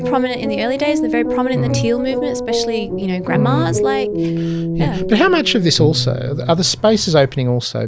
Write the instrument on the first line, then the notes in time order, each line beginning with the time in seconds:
tuba
0.00 B3
0.42 C#4
0.83 D#4
1.24 B3
1.67 C#4
2.10 B3
2.47 A#3
2.90 F#3
3.26 B3
3.72 G#3
4.12 E3
4.94 F#3
5.77 B2